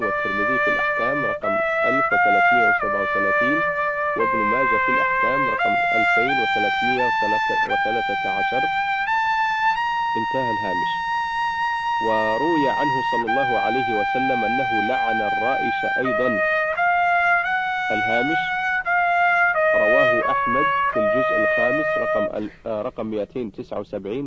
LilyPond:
\new Staff \with { instrumentName = "trumpet" } { \time 4/4 \tempo 4 = 86 d''2 e''4 f''4 | d''2 c''2 | f''4 g''4 a''4 g''4~ | g''4 a''4 ais''2~ |
ais''2. g''4~ | g''2. dis''4 | f''4 fis''2 f''4 | dis''4 cis''4 dis''2 | }